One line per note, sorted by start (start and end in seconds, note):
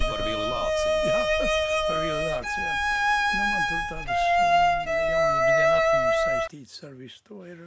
0.00 2.41 D#5
2.43 4.05 G#5
4.07 4.86 F5
4.86 6.48 E5